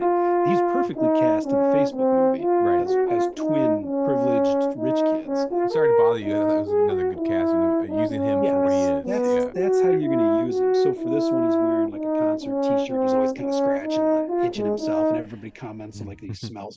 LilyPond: \new Staff \with { instrumentName = "horn" } { \time 4/4 \tempo 4 = 126 f'2 dis'4 cis'4 | c'4 f'4 fis'8 f'8 dis'4 | cis'2 dis'4 cis'8 f'8 | ais'4 dis'4 gis'8 fis'8 e'4~ |
e'8 dis'8 cis'2 b4 | fis'4 e'4 fis'4 e'4~ | e'4 dis'4 cis'4 c'4 | cis'4 dis'4 f'8 gis8 dis'4 | }